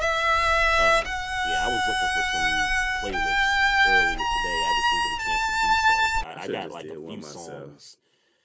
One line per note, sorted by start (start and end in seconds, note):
0.00 1.03 E5
1.04 3.11 F#5
3.12 4.16 G5
4.18 5.19 A#5
5.19 6.22 A5